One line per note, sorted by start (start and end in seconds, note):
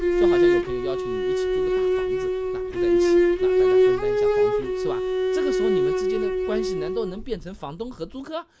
0.00 0.64 F4
0.64 2.72 F#4
2.74 3.37 F4
3.37 3.97 F#4
3.97 4.61 G#4
4.63 7.18 F#4